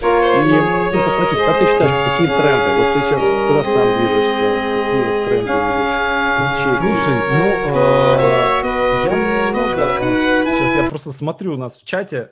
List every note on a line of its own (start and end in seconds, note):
0.01 0.44 A#3
0.01 0.46 F4
0.01 0.21 A#4
0.01 0.92 C#5
0.21 0.43 C5
0.44 0.90 F3
0.44 0.91 G#4
0.44 1.37 C#5
0.91 1.32 F#3
0.91 1.35 A#4
0.91 1.80 D#5
1.32 1.78 G#3
1.32 2.24 G#4
1.32 1.80 C5
1.80 2.26 C#3
1.80 2.25 C#5
1.80 3.15 F5
2.24 3.59 C#4
2.24 3.17 C#4
2.24 3.18 G#4
3.15 3.65 G3
3.15 3.63 A#4
3.15 5.43 D#5
3.59 5.45 G#3
3.59 5.41 C4
3.59 6.79 G#4
5.44 7.26 C#4
5.44 6.36 C#4
5.44 6.81 F5
6.37 6.81 C#3
6.79 7.72 F#3
6.79 7.70 A#4
6.79 7.72 C#5
7.27 10.45 F#4
7.73 8.18 B3
7.73 8.18 B4
7.73 8.17 D#5
8.17 8.62 A#3
8.17 8.64 C#5
8.17 8.62 E5
8.62 9.07 B3
8.62 9.08 B4
8.62 9.08 D#5
9.08 9.54 F#3
9.08 9.53 A#4
9.08 9.53 C#5
9.53 9.77 B3
9.53 10.89 B4
9.53 9.76 D#5
9.76 10.00 C#4
9.76 9.99 E5
10.00 10.45 D#4
10.00 10.45 F#5
10.45 10.90 E4
10.45 10.90 G#5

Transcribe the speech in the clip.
И хотел бы тебя спросить, как ты считаешь, какие тренды? Вот ты сейчас куда сам движешься? Какие вот тренды видишь? Чеки, Слушай, ну, я много... Э, сейчас я просто смотрю у нас в чате.